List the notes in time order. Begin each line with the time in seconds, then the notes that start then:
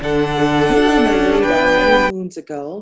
0.00 D3 D4 A4 F#5
0.71 D4
1.07 C#4
1.41 B3 B4 G5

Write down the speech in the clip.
it came on my radar many moons ago.